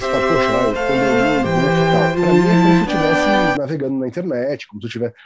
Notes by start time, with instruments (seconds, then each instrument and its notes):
0.00 cello C4, viola G4, violin C5 E5
0.73 cello A3, viola A4, violin F5
1.42 cello E3, viola G4, violin G5
2.13 cello F3, viola F4, violin A5
2.51 viola E4
2.84 cello B3, viola D4, violin D5 G5